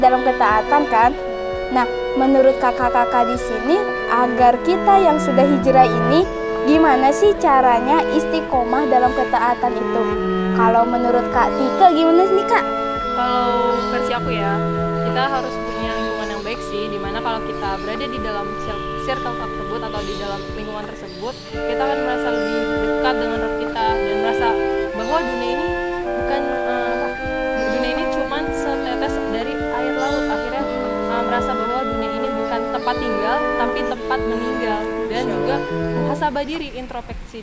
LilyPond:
<<
  \new Staff \with { instrumentName = "oboe" } { \time 4/4 \tempo 4 = 53 d''4 fis''4. e''8 d''4 | e''4 d''8 cis''4 b'4 cis''8~ | cis''8 dis''4 e''2~ e''8~ | e''4. cis''4 d''4.~ |
d''2. f''4~ | f''4 g''4 a''4 g''4~ | g''2 f''4 e''4~ | e''4 d''4 cis''4 b'4 | }
  \new Staff \with { instrumentName = "horn" } { \time 4/4 b'4 cis''8 b'8 cis''4 b'4~ | b'4 gis'8 a'4 b'4 a'8~ | a'4. b'4 a'4 b'8~ | b'8 gis'4 a'2~ a'8~ |
a'2. d''4~ | d''4 c''2 d''4 | c''4 ais'8 a'4. b'4 | a'4. gis'8 a'4. gis'8 | }
  \new Staff \with { instrumentName = "horn" } { \time 4/4 fis'1 | e'1~ | e'8 fis'4 e'8 d'8 cis'4 b8~ | b8 e'2 fis'4.~ |
fis'2. a'4~ | a'4 g'4 f'2 | dis'4 e'4 d'2 | cis'4 d'4 e'4 f'8 e'16 d'16 | }
  \new Staff \with { instrumentName = "cello" } { \time 4/4 b4 ais2 b8 a8 | gis8 fis8 e8 a4 gis4 a8~ | a8 gis8 fis8 gis4 a4 gis8~ | gis8 e4 a4 d4.~ |
d2. d'4~ | d'4 e'4 f'4 b4 | c'4 cis'4 d'4 gis4 | a4 b4 a4 d8 e8 | }
>>